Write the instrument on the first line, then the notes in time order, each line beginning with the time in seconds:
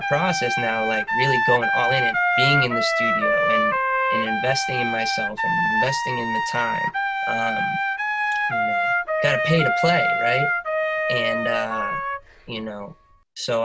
trumpet
0.00 G5
1.07 A5
1.60 G5
2.13 F5
2.70 E5
3.20 D5
3.71 C5
4.25 G5
5.37 A5
5.86 A#5
6.93 G5
7.98 G#5
8.51 F5
9.07 D#5
9.58 F5
10.64 D#5
11.68 C#5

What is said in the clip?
process now like really going all in and being in the studio and and investing in myself and investing in the time um you know gotta pay to play right? And uh you know so